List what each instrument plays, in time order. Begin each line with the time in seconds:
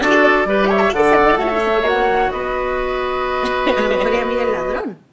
0.00 bassoon D4, clarinet F#4, oboe A4, flute D5
0.45 bassoon G3, clarinet G4, oboe B4
0.69 oboe C#5, flute E5
0.92 bassoon D3, clarinet A4, oboe D5, flute F#5
1.36 bassoon A3, oboe C#5, flute E5
1.81 bassoon A#3, clarinet F#4, flute F#5
2.31 bassoon B3, oboe B4, flute D#5